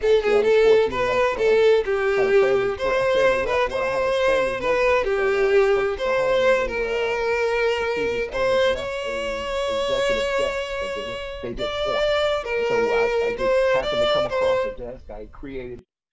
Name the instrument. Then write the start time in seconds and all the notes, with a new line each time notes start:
violin
0.01 A4
0.23 G#4
0.43 A4
0.90 B4
1.38 A4
1.85 G4
2.78 C5
3.46 B4
3.69 C5
4.60 B4
5.04 G4
5.98 C5
6.67 A#4
8.33 C5
8.76 C#5
11.58 D5
12.44 A#4
13.37 C5
13.82 D5
14.29 C5